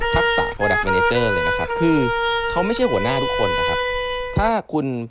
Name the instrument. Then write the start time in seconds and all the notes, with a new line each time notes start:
oboe
0.00 A#4
0.59 G#4
0.86 A#4
1.13 B4
1.68 A#4
2.80 B4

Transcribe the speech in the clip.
ทักษะ product manager เลยนะครับ คือ เขาไม่ใช่หัวหน้าทุกคนนะครับถ้าคุณ